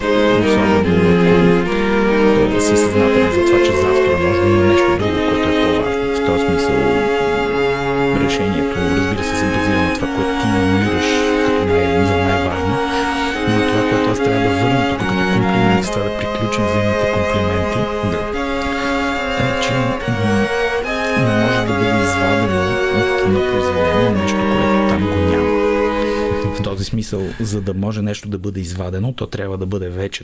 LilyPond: <<
  \new Staff \with { instrumentName = "violin" } { \time 4/4 \tempo 4 = 72 c''8 ais'8 gis'4 ais'4 c''4~ | c''4 cis''4 dis''4 f''4~ | f''2~ f''8 fis''8 gis''4 | fis''2 f''4 fis''4~ |
fis''4 f''4 fis''8 f''8 dis''4~ | dis''2 f''2 | fis''4 gis''8 fis''8 f''4 fis''4 | dis''4 cis''4 b'2 | }
  \new Staff \with { instrumentName = "violin" } { \time 4/4 dis'4 f'4. dis'4 gis'8 | c''4. ais'8 gis'2~ | gis'1 | ais'4 gis'2 ais'4 |
gis'2 ais'4 c''4~ | c''2 cis''2~ | cis''4 dis''4 cis''2 | b'4 ais'4 gis'2 | }
  \new Staff \with { instrumentName = "viola" } { \time 4/4 gis8 ais8 c'4 ais4 gis8 c'8 | f'8 fis'8 f'4 dis'4 cis'4~ | cis'2. dis'4 | cis'4 dis'4 cis'2 |
dis'4 cis'2 gis'4~ | gis'1 | ais'4 gis'2 fis'4~ | fis'8 gis'8 dis'2. | }
  \new Staff \with { instrumentName = "cello" } { \time 4/4 gis8 g8 f4 g4 gis4 | a4 ais4 c'4 cis'4~ | cis'4 cis4 cis'4 c'4 | ais4 c'4 cis'4 ais4 |
c'4 cis'4 fis4 gis4~ | gis2 cis'4 c'4 | ais4 c'4 cis'4 ais4 | b4 g4 gis2 | }
>>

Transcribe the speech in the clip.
особено ако си съзнателен за това, че за автора може да има нещо друго, което е по-важно. В този смисъл решението, разбира се, се базира на това, което ти намираш като най- за най-важно, но това, което аз трябва да върна тук като комплименти, с това да приключим взаимните комплименти, да. е, че м- не може да бъде извадено от едно произведение нещо, което там го няма. В този смисъл, за да може нещо да бъде извадено, то трябва да бъде вече